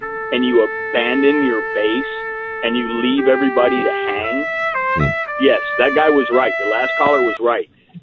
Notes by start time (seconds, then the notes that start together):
0.01 A4
3.17 G4
4.22 E5
4.74 C5
4.99 E5
5.27 D5
6.32 E5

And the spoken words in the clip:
and you abandon your base and you leave everybody to hang, mm. yes, that guy was right. The last caller was right.